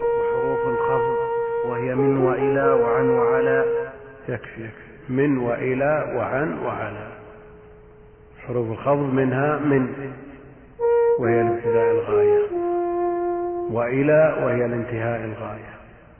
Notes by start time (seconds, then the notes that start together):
0.00 A#4
1.94 G#4
2.18 F#4
2.37 G#4
2.61 A#4
3.90 G#4
10.79 A#4
11.23 F4
11.64 A#4
12.08 G#4
12.50 F4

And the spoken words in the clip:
وحروف الخفض وهي من وإلى وعن وعلى. يكفي يكفي. من وإلى وعن وعلى. حروف الخفض منها من وهي الابتداء الغاية. وإلى وهي الانتهاء الغاية.